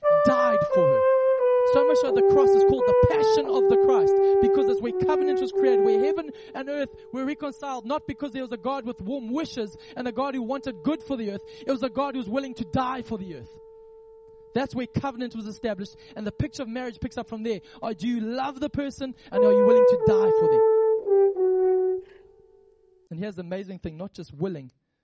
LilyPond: \new Staff \with { instrumentName = "horn" } { \time 4/4 \tempo 4 = 87 d''4 c''4 b'4 g'4 | b'8 a'8 g'2 fis'4 | g'4 a'2.~ | a'1~ |
a'1~ | a'1~ | a'1 | b'4 a'4. g'8 fis'4 | }